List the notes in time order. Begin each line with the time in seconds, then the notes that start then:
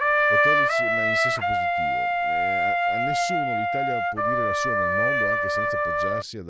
0.00 D5
0.69 E5
1.40 F5
4.16 D5